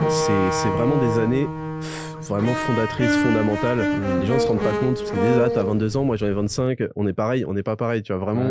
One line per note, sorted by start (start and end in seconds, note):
0.00 2.41 D#3
2.44 2.98 D#4
2.99 3.51 D4
3.51 3.78 D#4
3.78 4.02 D4
4.02 4.28 C4
4.28 4.54 A#3
4.60 5.13 G#3
5.13 5.67 A#3